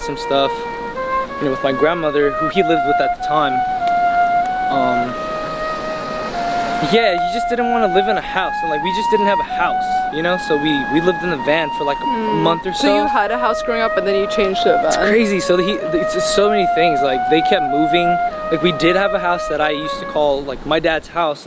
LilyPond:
\new Staff \with { instrumentName = "flute" } { \time 4/4 \tempo 4 = 95 ais'4. c''8 cis''4. dis''8 | f''4 fis''4 f''4 fis''8 f''8 | dis''2 f''2 | fis''4 gis''4 ais''4 fis''4 |
gis''2 ais''2 | gis''4 dis''2 f''8 dis''8 | cis''4 dis''4 f''4 fis''4 | f''4 dis''2 cis''4 | }